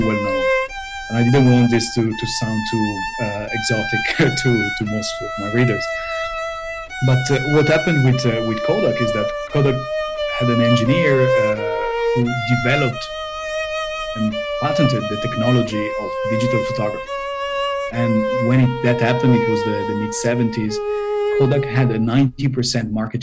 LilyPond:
\new Staff \with { instrumentName = "violin" } { \time 4/4 \tempo 4 = 87 c''4 g''2 a''4~ | a''4 g''4 fis''4 e''4~ | e''2 fis''4.~ fis''16 d''16~ | d''4.~ d''16 dis''4 d''4 c''16~ |
c''8. ais'4 f''4 dis''4~ dis''16~ | dis''8. d''4 dis''4 c''4~ c''16~ | c''8. cis''4~ cis''16 c''4 ais'4~ | ais'2 gis'2 | }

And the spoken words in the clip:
well known, and I didn't want this to to sound too uh, exotic to to most of my readers. But uh, what happened with uh, with Kodak is that Kodak had an engineer uh, who developed and patented the technology of digital photography and when it, that happened, it was the, the mid 70s. Kodak had a 90% market